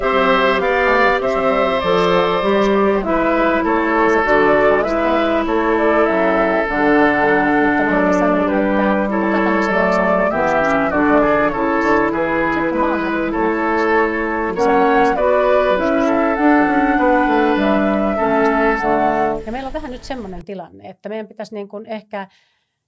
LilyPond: <<
  \new Staff \with { instrumentName = "flute" } { \time 4/4 \tempo 4 = 99 e''4 f''4 e''4 d''4~ | d''4 e''4 cis''4 d''4 | e''4 cis''8 d''8 e''4 fis''4~ | fis''4 d''4 b'4 cis''4 |
d''4 e''4 d''4 cis''4 | b'2 cis''2 | fis''4 d''4 e''4 fis''4~ | fis''4 e''2 fis''4 | }
  \new Staff \with { instrumentName = "oboe" } { \time 4/4 c''4 d''4 c''2~ | c''4 b'4 a'2 | b'4 a'2.~ | a'2 g'4 a'4~ |
a'4 g'4 fis'8 gis'8 a'4 | gis'4 b'4 a'2 | cis''4 b'4. a'4. | b'2 a'2 | }
  \new Staff \with { instrumentName = "clarinet" } { \time 4/4 g'2. a'4 | g'4 e'2 fis'4 | e'2. d'4~ | d'2. e'4 |
a4 b8 cis'8 d'4 e'4~ | e'1 | cis'4 fis'4 e'4 d'4~ | d'2 cis'4 a4 | }
  \new Staff \with { instrumentName = "bassoon" } { \time 4/4 c'4 b4 c'4 f4 | g4 gis4 a4 d4 | gis4 a4 cis4 d4~ | d4 fis4 g2 |
fis4 e4 d4 cis8 d8 | e4 gis4 a2 | ais4 b4 cis'4 d'8 cis'8 | b8 a8 g4 a4 d4 | }
>>